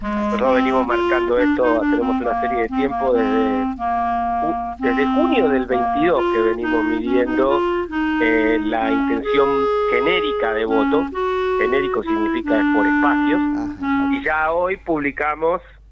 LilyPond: \new Staff \with { instrumentName = "clarinet" } { \time 4/4 \tempo 4 = 135 gis4 c'4 f'4 d'8 dis'8 | d'8 c'8 ais4 c'8 ais8 c'4~ | c'8 ais2~ ais16 c'4~ c'16~ | c'8. ais4 f'4 dis'4 cis'16~ |
cis'16 dis'8 f'4 dis'2 cis'16~ | cis'8. gis'2.~ gis'16 | cis'4 fis'2 e'4 | d'2. cis'4 | }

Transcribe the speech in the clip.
Nosotros venimos marcando esto, tenemos una serie de tiempo desde desde junio del 22 que venimos midiendo eh, la intención genérica de voto. Genérico significa es por espacios. Ajá. Y ya hoy publicamos,